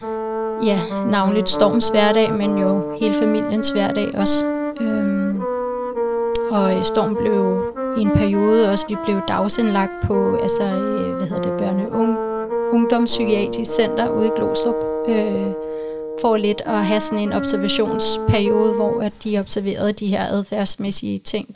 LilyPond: \new Staff \with { instrumentName = "bassoon" } { \time 4/4 \tempo 4 = 101 a4. g8 fis8 d8 a4 | d4 d'4 cis'4 d'4 | cis'4 b4 ais4 a4 | ais4 c'8 d'8 dis'4 e'4 |
f'4 ais4 c'4 f4 | a4 ais4 ais,4 dis4~ | dis1 | dis'4 cis'4 a4 ais4 | }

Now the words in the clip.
ja, navnligt Storms hverdag, men jo hele familiens hverdag også. Øhm, og øh, Storm blev i en periode også, vi blev dagsindlagt på, altså, øh, hvad hedder det, børne- og ungdomspsykiatrisk center ude i Glostrup, øh, for lidt at have sådan en observationsperiode, hvor at de observerede de her adfærdsmæssige ting,